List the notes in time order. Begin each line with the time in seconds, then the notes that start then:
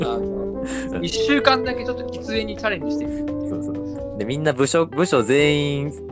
0.02 G3
0.54 C4
1.12 A3
1.68 B3
2.24 C#4
2.80 D4
3.93 C#4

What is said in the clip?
あの 1週間だけちょっと喫煙にチャレンジしてみるって。そうそう。で、みんな部署、部署全員、